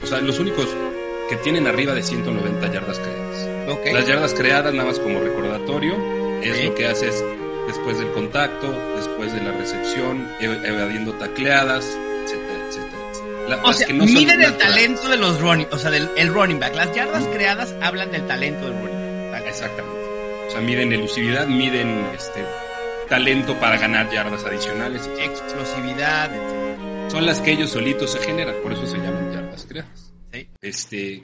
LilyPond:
<<
  \new Staff \with { instrumentName = "violin" } { \time 4/4 \tempo 4 = 65 cis''2. dis''4~ | dis''4 cis''4 ais'4 c''4 | ais'4 dis''4 f''4 fis''4 | gis''2~ gis''8 fis''8 f''4~ |
f''4 fis''4 f''4 dis''4~ | dis''2. f''4 | fis''4 gis''4. fis''8 f''4~ | f''4 dis''4 c''4 cis''4 | }
  \new Staff \with { instrumentName = "violin" } { \time 4/4 gis'4 ais'8 c''8 cis''2 | c''4 gis'4 ais'4 gis'4 | g'4 ais'2. | gis'2 c''4 cis''4~ |
cis''1~ | cis''4 c''2 cis''4~ | cis''4 dis''4 c''4 cis''4~ | cis''8 c''8 ais'4 gis'2 | }
  \new Staff \with { instrumentName = "viola" } { \time 4/4 f'4. fis'8 gis'4 ais'4 | gis'8 fis'8 f'4 dis'2~ | dis'4 g'4 f'4 dis'4~ | dis'2 gis'2~ |
gis'4 fis'4 gis'4 ais'4~ | ais'4 gis'2. | ais'4 dis'4 gis'2 | cis'4 dis'2 cis'4 | }
  \new Staff \with { instrumentName = "cello" } { \time 4/4 cis'8 c'8 ais4 f4 fis4 | gis4 cis4 g4 gis4 | dis4 dis'4 d'4 dis'4 | c'2 gis4 cis'4 |
b4 ais4 gis4 fis4~ | fis4 gis2 cis'8 c'8 | ais4 c'4 gis4 cis'8 c'8 | ais8 gis8 g4 gis4 f4 | }
>>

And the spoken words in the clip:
o sea, los únicos que tienen arriba de 190 yardas creadas. Las yardas creadas, nada más como recordatorio, es lo que haces después del contacto, después de la recepción, evadiendo tacleadas, etcétera, etcétera, etcétera. o sea, miden el talento de los running, o sea, del el running back. Las yardas creadas hablan del talento del running back. Exactamente. O sea, miden elusividad, miden este talento para ganar yardas adicionales, etcétera. Explosividad, etcétera son las que ellos solitos se generan, por eso se llaman yardas creadas. Sí. Este,